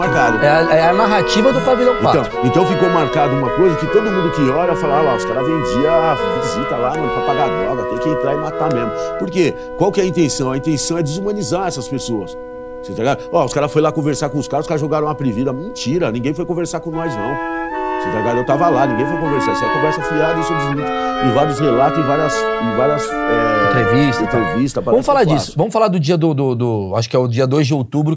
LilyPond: <<
  \new Staff \with { instrumentName = "flute" } { \time 4/4 \tempo 4 = 78 b'8 cis''8 dis''4 e''4 fis''8 e''8 | dis''4 cis''2 dis''4 | e''4 fis''8 e''8 dis''4 e''4 | fis''1~ |
fis''1~ | fis''2 gis''4 a''4 | gis''4 a''4 gis''4 fis''4 | e''2 f''2 | }
  \new Staff \with { instrumentName = "oboe" } { \time 4/4 fis'4 b'2 cis''4~ | cis''8 b'4. ais'4 b'4~ | b'4 cis''4 b'2~ | b'1~ |
b'1~ | b'1~ | b'4 cis''4 b'8 cis''8 dis''4 | cis''2 d''4. cis''8 | }
  \new Staff \with { instrumentName = "clarinet" } { \time 4/4 dis'8 e'8 fis'4 gis'4 fis'4~ | fis'8 gis'16 a'16 gis'4 fis'2 | gis'4 fis'2 gis'4 | dis'1~ |
dis'1~ | dis'2 e'4 fis'4 | e'4. fis'8 gis'4 a'8 gis'8~ | gis'4 a'2 ais'4 | }
  \new Staff \with { instrumentName = "bassoon" } { \time 4/4 b,4 b8 ais8 gis4 ais4 | b4 e4 fis4 b4 | ais8 gis8 ais4 b4 e4 | b1~ |
b1~ | b2 e'4 dis'4 | d'4 cis'8 dis'8 e'4 c'4 | cis'4 a4 d'4 ais4 | }
>>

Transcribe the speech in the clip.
marcado. É a, é a narrativa do pavilhão 4. Então, então ficou marcado uma coisa que todo mundo que olha fala, ah lá, os caras vendiam a visita lá, mano, pra pagar droga, tem que entrar e matar mesmo. Por quê? Qual que é a intenção? A intenção é desumanizar essas pessoas. Você tá ligado? Ó, os caras foram lá conversar com os caras, os caras jogaram uma privida. Mentira, ninguém foi conversar com nós, não. Você tá ligado? Eu tava lá, ninguém foi conversar. Isso é conversa fiada, isso eu desmito em vários relatos, em várias. Em várias é, Entrevista. entrevista, Vamos falar eu disso. Vamos falar do dia do, do, do- Acho que é o dia 2 de outubro,